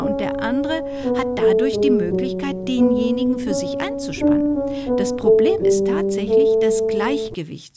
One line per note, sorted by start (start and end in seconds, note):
0.00 1.03 C#4
1.03 1.38 B3
1.38 1.72 A3
1.72 2.07 G#3
2.10 2.77 F#3
2.77 3.46 B3
3.46 4.16 C#4
4.20 4.54 D4
4.54 4.86 C#4
4.86 5.21 B3
5.23 5.58 A3
5.60 6.27 G3
6.27 7.32 A3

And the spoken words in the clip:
und der andere hat dadurch die Möglichkeit, denjenigen für sich einzuspannen. Das Problem ist tatsächlich, das Gleichgewicht